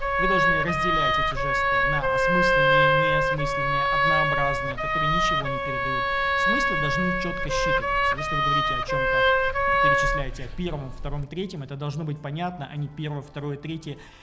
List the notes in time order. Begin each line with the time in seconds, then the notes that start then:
0.00 C#5
0.66 D#5
1.35 C#5
2.01 C5
3.37 C#5
4.77 D#5
5.43 C#5
7.48 C5
7.80 C#5
8.17 D#5
8.88 C5
9.53 C#5